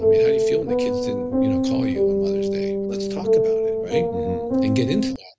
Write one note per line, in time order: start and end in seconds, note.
0.00 0.65 A3
0.66 1.31 B3
1.32 1.94 C4
1.94 3.23 G3
3.24 3.88 A3
3.90 4.50 A#3
4.50 5.14 C4